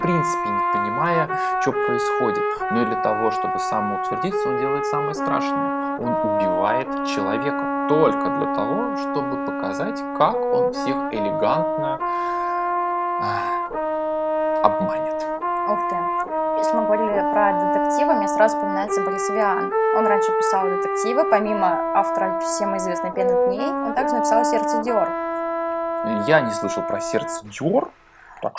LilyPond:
\new Staff \with { instrumentName = "trombone" } { \time 4/4 \tempo 4 = 70 f'4. fis'8 gis'4 fis'4~ | fis'4 gis'4 cis'4 dis'4 | cis'1 | b8 cis'8 dis'4 f'2 |
dis'2 f'4 dis'4 | d'2 g'4 a'4 | g'4 e'2 b8 cis'8 | d'4 e'2. | }